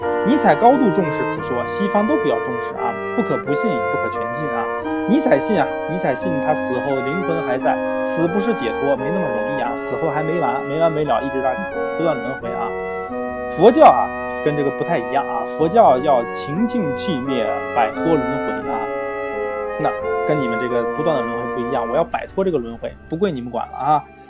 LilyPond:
<<
  \new Staff \with { instrumentName = "trumpet" } { \time 4/4 \tempo 4 = 87 ais'4. c''8 d''2 | e''4 f''4 d''4 g''4~ | g''4 gis''4 f''8 g''8 gis''4 | g''4 gis''4 e''2 |
gis''4 fis''4 e''4 dis''4~ | dis''2. cis''4 | b'4 e''4 fis''4 e''4~ | e''8 dis''8 f''4 d''2 | }
  \new Staff \with { instrumentName = "horn" } { \time 4/4 f'4 g'8 a'8 ais'2~ | ais'4 c''4 ais'2~ | ais'4 c''4 gis'4 c''4 | ais'4 c''4 gis'2 |
cis''2 ais'4 b'4~ | b'2. ais'4 | b'4 cis''4 dis''4 cis''4 | c''2 ais'2 | }
  \new Staff \with { instrumentName = "trombone" } { \time 4/4 d'4 dis'4 f'2 | g'4 f'2 dis'4~ | dis'2 cis'4 dis'4 | cis'4 dis'4 cis'2 |
e'4 cis'4 fis'2~ | fis'1~ | fis'4 gis'4 a'4 gis'4~ | gis'4 f'2. | }
  \new Staff \with { instrumentName = "tuba" } { \time 4/4 ais4 dis4 ais4 a4 | g4 a4 ais4 dis'4 | cis'4 c'4 cis'4 c'4 | ais4 gis4 cis'2~ |
cis'4 ais4 fis4 b4~ | b2. fis4 | b4 cis'4 c'4 cis'4 | gis4 a4 ais2 | }
>>